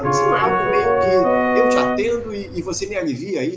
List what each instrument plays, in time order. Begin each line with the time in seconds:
0.00 tuba C#3, trombone F4, horn G#4, trumpet C#5
0.40 tuba F#3, trombone F#4, horn A#4
0.63 tuba G#3, horn B4
0.82 tuba A#3, horn C#5
1.03 tuba F#3
1.23 tuba B3, trumpet D#5
1.44 horn B4